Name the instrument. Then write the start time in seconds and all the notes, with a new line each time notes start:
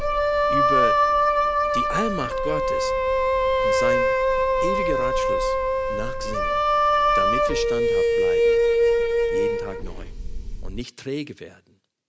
viola
0.00 D5
2.30 C5
6.34 D5
7.48 A#4